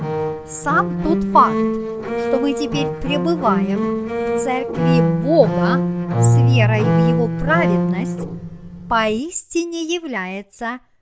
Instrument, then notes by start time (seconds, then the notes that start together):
double bass
0.00 D#3
0.68 F3
1.02 G3
1.36 A3
2.05 A#3
2.72 D#3
3.05 F3
3.43 G3
3.75 A3
4.07 A#3
4.76 E3
5.45 F3
6.11 A#2
6.82 E3
7.51 F3